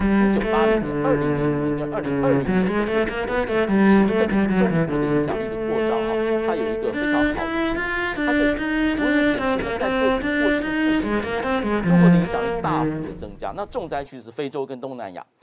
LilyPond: \new Staff \with { instrumentName = "cello" } { \time 4/4 \tempo 4 = 147 g4 a4 d2~ | d4 cis4 fis8 gis8 a8 ais8 | b8 a8 g4 a8 g8 fis8 e8 | d4 a2.~ |
a4 d'4 e'4 f'4 | d'4 dis'4 d'4 c'8 ais8 | c'4 d'4 dis'4 gis8 ais8 | c'8 gis8 f4 ais4 dis4 | }